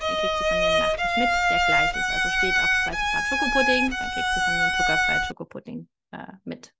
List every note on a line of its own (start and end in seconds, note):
0.00 0.97 D#5
0.97 1.93 F5
1.93 2.89 F#5
2.92 3.89 G#5
3.91 5.32 F#5